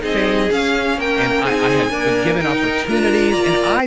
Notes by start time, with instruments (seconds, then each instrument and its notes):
0.00 cello C4, viola D#4, violin G#4 D#5
0.50 cello C#4, viola C#4, violin F5
0.97 cello A#3, violin A#4 G5
1.42 cello C4, viola D#4, violin G#4 G#5
1.89 viola A#3, cello D4, violin A#4
2.39 cello D#4, viola D#4, violin G5
2.87 cello D4, viola F4, violin A#5
3.29 cello A#3, violin D5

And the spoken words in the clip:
things, and I, I had, was given opportunities, and I